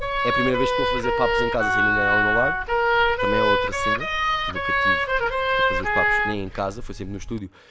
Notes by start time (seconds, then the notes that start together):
0.00 C#5
0.53 B4
1.02 A#4
1.59 F#4
2.67 A#4
3.17 B4
3.71 C#5
3.99 D#5
4.54 C#5
5.07 C5
5.20 A#4
5.30 C5
5.84 G#4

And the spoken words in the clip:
É a primeira vez que estou a fazer papos em casa sem ninguém ao meu lado. Também é outra cena. Nunca tive a fazer os papos nem em casa, foi sempre no estúdio.